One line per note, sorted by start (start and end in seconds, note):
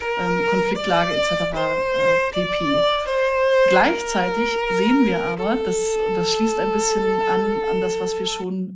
0.00 0.75 A#4
0.75 1.52 D5
1.55 2.32 C5
2.33 3.06 D5
3.06 3.83 C5
3.83 5.36 A#4
5.37 8.44 A4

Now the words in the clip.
ähm, Konfliktlage etc. Äh, pp. Gleichzeitig sehen wir aber, das, das schließt ein bisschen an, an das, was wir schon